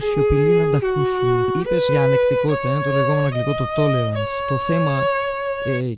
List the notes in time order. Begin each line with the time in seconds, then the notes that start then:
0.00 G#4
0.82 F#4
1.65 B4
2.48 C#5
3.31 D#5
4.15 C#5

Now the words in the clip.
σιωπηλοί να τα ακούσουμε. Είπες για ανεκτικότητα, είναι το λεγόμενο αγγλικό το tolerance. Το θέμα ε,